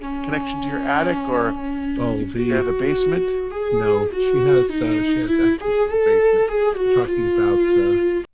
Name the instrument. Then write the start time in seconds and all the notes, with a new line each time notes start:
viola
0.00 C#4
2.37 F#4
3.51 G#4
4.12 F#4
4.69 D#4
5.28 E4
5.60 G#4
5.90 A4
6.48 G#4
6.75 F#4
7.06 F4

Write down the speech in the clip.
connection to your attic or Oh, the the basement? No, she has uh, she has access to the basement. You're talking about uh,